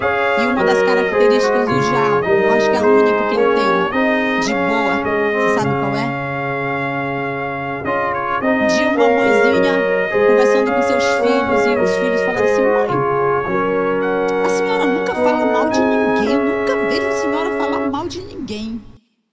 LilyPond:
<<
  \new Staff \with { instrumentName = "trumpet" } { \time 4/4 \tempo 4 = 107 f''4 dis''2 cis''4 | dis''4 c''4 cis''4 dis''4 | f''4 dis''4 f''2~ | f''2 dis''8 cis''8 dis''4 |
f''4 dis''2 f''4 | fis''8 f''8 dis''2 cis''4~ | cis''4 fis''2. | gis''4 e''2. | }
  \new Staff \with { instrumentName = "horn" } { \time 4/4 cis''2 c''4 gis'4 | ais'4 gis'4. g'8 gis'4~ | gis'1~ | gis'1 |
cis''2 c''4 cis''4~ | cis''2 c''4 gis'4 | ais'2. b'8 a'8 | gis'1 | }
  \new Staff \with { instrumentName = "trombone" } { \time 4/4 gis'4 ais'4 gis'8 fis'8 f'4 | dis'2 cis'4 dis'4 | cis'4. c'8 cis'2~ | cis'2 f'4 dis'4 |
ais'2 gis'2 | cis'4 ais'4 gis'8 fis'8 f'4 | cis'2. dis'4~ | dis'4 cis'2. | }
  \new Staff \with { instrumentName = "tuba" } { \time 4/4 cis'4 fis4 gis4 cis4 | g4 gis4 ais4 c'4 | cis'4 gis4 cis2~ | cis2 cis'4 c'4 |
ais8 gis8 fis4 gis4 cis'4 | ais8 gis8 fis4 gis4 cis4 | fis2. b4 | c'4 cis'2. | }
>>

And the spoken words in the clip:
E uma das características do diabo, eu acho que é a única que ele tem de boa, você sabe qual é? Um dia uma mãezinha conversando com seus filhos e os filhos falaram assim: "Mãe, a senhora nunca fala mal de ninguém, nunca vejo a senhora falar mal de ninguém.